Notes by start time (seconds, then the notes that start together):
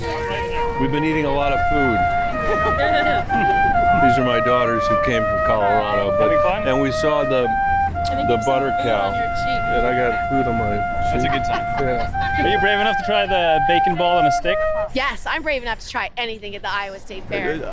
0.01 A#4
1.39 F5
2.32 D#5
2.77 F5
3.28 G5
3.73 F5
4.19 D#5
4.64 D5
5.11 D#5
5.59 F5
5.81 D#5
6.05 D5
6.53 D#5
7.43 G5
7.93 F5
12.11 G5
13.01 F5
13.26 G5
13.38 G#5
13.47 G5
13.95 F5
14.43 D#5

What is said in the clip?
We've been eating a lot of food. These are my daughters who came from Colorado, but Having fun? and we saw the the butter cow, on your cheek. and I got food on my. That's a cheek. good time. Yeah. Are you brave enough to try the bacon ball on a stick? Yes, I'm brave enough to try anything at the Iowa State Fair.